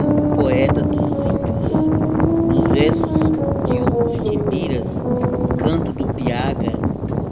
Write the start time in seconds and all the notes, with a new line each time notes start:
0.00 D4
1.11 C#4
1.71 D#4
2.24 E4
3.07 D#4
3.36 C#4
3.67 B3
3.92 A#3
4.22 G#3
4.48 F#3
5.03 B3